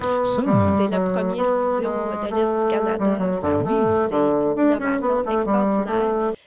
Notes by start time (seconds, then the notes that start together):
0.00 B3
0.45 G3
0.90 F#3
1.37 B3
1.82 G#3
2.30 A3
2.98 G3
3.18 F#3
3.41 D3
3.64 A3
4.10 D3
4.55 D4
4.79 C#4
5.00 B3
5.25 A3
5.45 G3
5.87 A3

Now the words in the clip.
Ça, euh, C'est le premier studio de l'Est du Canada. Ben C'est- oui. C'est une innovation extraordinaire